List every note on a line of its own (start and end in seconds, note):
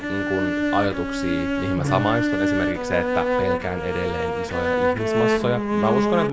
0.00 0.90 D4
0.92 1.82 C#4
1.86 2.75 D4
2.75 3.61 B3
3.61 4.50 A#3
4.51 4.96 B3
4.98 5.40 A3
5.40 6.29 G#3